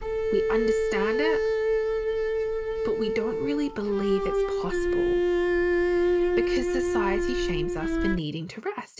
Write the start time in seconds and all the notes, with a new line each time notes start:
0.01 A4
3.91 G4
4.68 F4
7.78 E4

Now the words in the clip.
we understand it, but we don't really believe it's possible because society shames us for needing to rest.